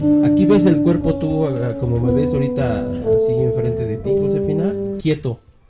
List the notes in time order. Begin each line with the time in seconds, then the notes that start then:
0.00 D4
0.99 C#4
2.02 B3
3.02 A3
4.04 G3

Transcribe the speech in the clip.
aquí ves el cuerpo tú, ah, como me ves ahorita así enfrente de ti, Josefina, quieto.